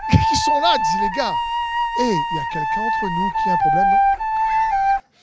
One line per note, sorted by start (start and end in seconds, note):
0.00 1.11 A5
1.11 2.49 A#5
2.49 3.04 A5
3.04 3.31 A#5
3.33 3.60 A5
3.60 4.15 G5
4.18 4.70 A5
4.70 4.98 G5